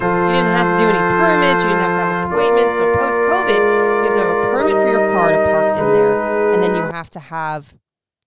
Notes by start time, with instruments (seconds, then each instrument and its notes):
0.00 tuba F3, trombone F4, horn A4, trumpet C5
2.30 tuba A#3, horn A#4, trumpet D5
3.45 tuba G#3
4.57 tuba G3, trombone D#4, trumpet D#5
5.78 tuba G#3, horn G#4, trumpet B4